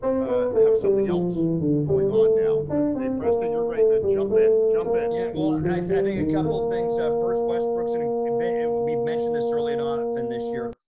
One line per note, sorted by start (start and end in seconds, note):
0.02 0.27 C4
0.27 0.53 B3
0.53 0.80 A3
0.82 1.07 G3
1.07 1.34 F3
1.34 1.60 E3
1.60 1.87 D3
1.87 2.11 G3
2.11 2.65 A3
2.69 2.95 D4
2.95 3.21 C4
3.22 3.75 A#3
3.75 4.02 A3
4.02 4.29 G3
4.30 4.83 A3
4.85 5.34 A#3
5.34 5.61 D#3
5.63 5.88 F3
5.88 6.14 G3
6.16 6.43 D#3
6.44 10.73 A#3